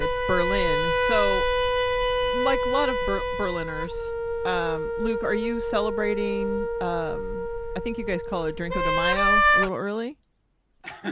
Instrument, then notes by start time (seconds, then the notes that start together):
oboe
0.00 B4
3.87 A#4
8.70 C5
9.16 D5